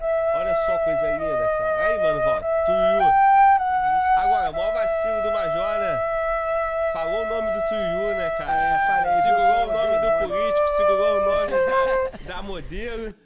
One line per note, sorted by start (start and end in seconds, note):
0.00 1.18 E5
1.18 2.39 D#5
2.41 2.99 E5
2.99 3.58 G5
3.58 4.48 F#5
4.52 8.46 E5
8.46 9.04 G5
9.04 9.65 F5
9.66 10.27 E5
10.29 11.50 D5
11.50 12.11 C5